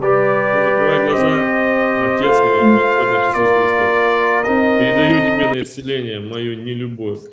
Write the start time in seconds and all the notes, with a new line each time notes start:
0.00 G3 G4 B4 D5
1.12 C4 C5 D#5
2.21 A3 F4 F5
3.33 A#3 A#4 D5
4.43 C4 D#4 D#5
5.01 A4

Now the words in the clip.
Все, закрывай глаза. Отец мой, Господь наш Иисус Христос. Передаю тебе на исцеление мою нелюбовь.